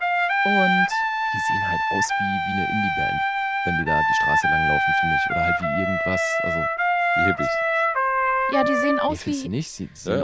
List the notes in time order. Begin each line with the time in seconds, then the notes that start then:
0.00 F5
0.29 G5
0.90 A5
2.09 G5
3.86 A5
4.42 G5
5.29 F5
5.61 E5
6.78 F5
7.37 E5
7.95 C5
8.52 D5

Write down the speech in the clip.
Und Ey, die sehen halt aus wie, wie eine Indie-Band, wenn die da die Straße langlaufen, finde ich. Oder halt wie irgendwas, also Wie Hippies. ja, die sehen nee, aus du wie. nicht? Sie sehen Ja.